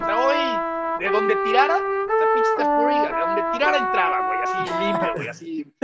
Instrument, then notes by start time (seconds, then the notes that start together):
trombone
0.00 E4
1.06 G4
2.08 A4
2.57 D4
3.10 E4
3.64 F#4
4.68 E4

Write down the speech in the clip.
O sea, hoy, de donde tirara, o sea, pinche Steph Curry, de donde tirara entraba, güey, así limpio, güey, así.